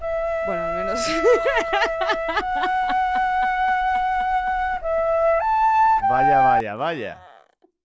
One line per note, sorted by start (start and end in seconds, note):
0.00 2.39 E5
2.39 4.79 F#5
4.81 5.39 E5
5.39 5.99 A5
6.01 6.60 G5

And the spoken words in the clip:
bueno, al menos... Vaya, vaya, vaya.